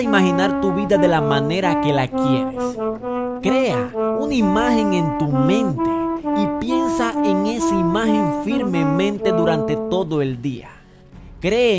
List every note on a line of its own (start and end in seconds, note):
0.00 0.91 C#4
0.91 1.13 D4
1.13 1.59 A3
1.59 2.05 D4
2.09 2.53 C4
2.53 2.74 B3
2.74 2.97 A3
3.00 3.42 B3
3.42 3.65 C4
3.67 3.90 B3
3.90 4.36 A3
4.37 5.28 D4
5.28 5.74 C4
5.74 6.19 E4
6.20 6.65 D4
6.65 7.10 E4
7.10 7.55 D4
7.55 8.01 E4
8.01 8.47 D4
8.47 8.58 C#4
8.58 8.69 B3
8.69 9.15 C#4
9.15 10.07 A3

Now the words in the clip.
a imaginar tu vida de la manera que la quieres. Crea una imagen en tu mente y piensa en esa imagen firmemente durante todo el día. Cree